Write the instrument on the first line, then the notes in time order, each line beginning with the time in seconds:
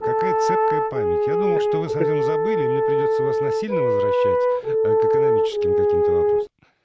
horn
0.00 A4
0.92 G#4
1.86 A4
3.68 B4
4.63 A4
5.51 G#4